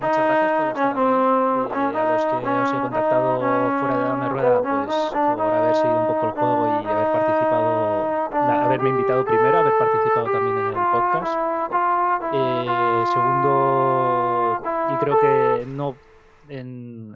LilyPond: \new Staff \with { instrumentName = "trombone" } { \time 4/4 \tempo 4 = 123 dis'4. cis'8 c'4. cis'8 | dis'4 cis'4 dis'4 cis'4~ | cis'4 b8 cis'8 dis'8 d'8 dis'4~ | dis'4 d'4 dis'2~ |
dis'4 d'4 g'4 a'4~ | a'4 g'4 f'4 e'4 | f'4 e'4 f'2~ | f'2 e'4 a'4 | }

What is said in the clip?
muchas gracias por estar aquí. Eh, a los que os he contactado fuera de Dame Rueda, pues por haber seguido un poco el juego y haber participado, haberme invitado primero, haber participado también en el podcast. Eh, segundo, y creo que no en,